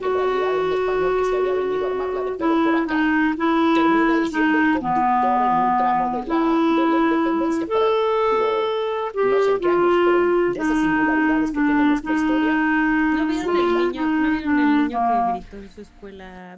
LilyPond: \new Staff \with { instrumentName = "clarinet" } { \time 4/4 \tempo 4 = 125 fis'1~ | fis'4 e'4 dis'4 e'4~ | e'4 dis'4 b2~ | b4 e'2. |
a'2. g'4 | f'2 dis'2 | d'4 dis'2. | f'4 dis'4 d'4 ais4 | }